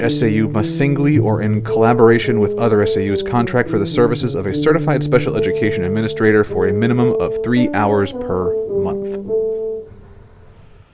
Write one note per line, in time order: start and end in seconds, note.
0.00 0.54 D3
0.54 1.10 E3
1.13 1.66 A2
1.66 2.22 A3
2.23 2.79 G#3
2.79 3.07 A3
3.07 3.35 G3
3.36 3.64 F#3
3.65 3.90 E3
3.90 4.19 D3
4.20 4.48 C#3
4.48 5.31 D3
5.31 6.43 A3
6.49 6.97 G#3
6.97 7.53 A3
7.55 7.83 D4
7.86 8.12 C#4
8.12 8.39 B3
8.39 8.67 A3
8.68 9.24 G3
9.27 9.83 A3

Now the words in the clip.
SAU must singly or in collaboration with other SAUs contract for the services of a certified special education administrator for a minimum of three hours per month.